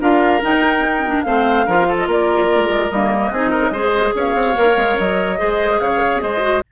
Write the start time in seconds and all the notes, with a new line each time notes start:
0.00 D4 F4 A#4 F5
0.41 D#4 G5
1.06 D4
1.22 A3 C4 C5 F5
1.66 F3 F4 A#4
1.88 A4
1.98 D#5
2.07 A#3 A#4 D5
2.68 G#3
2.90 G3 A#3 D#5
3.30 C4 D#4 G#4
3.50 A#4
3.70 G#3 G#4 C5
4.15 C#4 C#5 F5
4.34 C4
4.54 A#3 A#4
4.76 G#3
4.98 F#3 D#5
5.37 G#3 G#4 C5
5.79 C#3 C#5 F5
6.21 G#3 C5 D#5
6.41 F#4